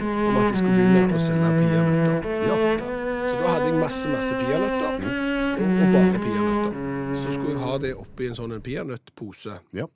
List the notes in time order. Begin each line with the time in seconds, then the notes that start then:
0.00 G#3
0.53 F#3
1.10 E3
2.23 A3
2.78 B3
3.89 C4
5.02 C#4
5.58 F#3
6.15 G#3
6.71 C#3